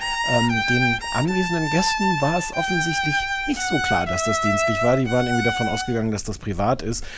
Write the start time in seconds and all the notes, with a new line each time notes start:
0.00 A#5
0.49 G5
1.01 A#5
1.27 A5
2.53 G5
3.55 F#5
4.06 E5
5.05 F#5